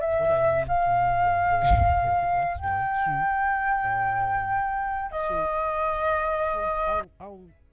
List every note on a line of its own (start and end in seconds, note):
0.00 0.64 E5
0.67 2.57 F5
2.57 5.11 G5
5.11 7.02 D#5